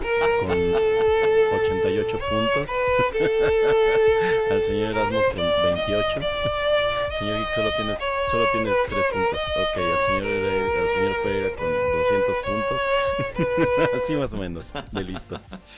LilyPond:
\new Staff \with { instrumentName = "violin" } { \time 4/4 \tempo 4 = 135 ais'4 a'2.~ | a'4 cis''4 b'4 a'4~ | a'2. ais'8 c''8 | d''4 dis''4 d''2 |
dis''2 cis''4. b'8 | cis''8 ais'8 dis''4 cis''4 ais'4~ | ais'2 b'2 | cis''2 b'2 | }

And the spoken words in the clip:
con 88 puntos, al señor Erasmo con 28 Señor Geek, solo tienes, solo tienes tres puntos. Ok, al señor, al señor Pereira con 200 puntos. Así más o menos, de listo.